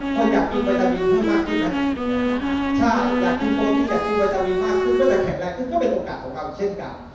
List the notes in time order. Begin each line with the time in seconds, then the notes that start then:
0.00 C#4
0.51 B3
0.97 F#4
1.22 E4
1.46 D#4
1.70 C#4
1.96 B3
2.40 C#4
2.93 B3
3.38 C#4
3.87 G#4
4.34 F#4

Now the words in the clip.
คนอยากกินวิตามินเพิ่มมากขึ้นไหมใช่อยากกินโปรตีนอยากกินวิตามินมากขึ้นก็จะแข็งแรงขึ้นก็เป็นโอกาสของเราเช่นกัน